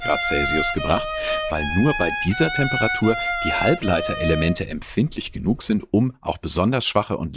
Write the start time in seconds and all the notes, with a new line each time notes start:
0.00 F5
0.77 D#5
1.53 G#5
2.30 F#5
3.02 F5
3.81 D#5